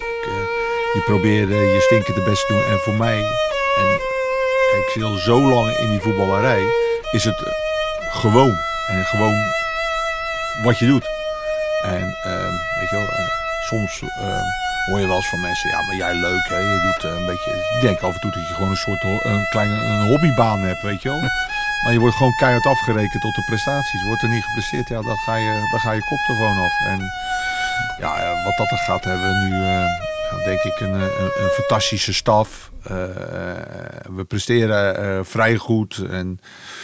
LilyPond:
\new Staff \with { instrumentName = "violin" } { \time 4/4 \tempo 4 = 60 ais'4. c''8 cis''4 dis''8 cis''8 | c''4 dis''4 ais'4 dis''4 | e''2. dis''4 | e''2 fis''4 gis''4 |
fis''8 e''8 dis''4 e''2~ | e''4 fis''8 gis''8 a''4 gis''4~ | gis''4 a''4 gis''4 fis''4 | f''4 fis''8 f''8 dis''4 cis''4 | }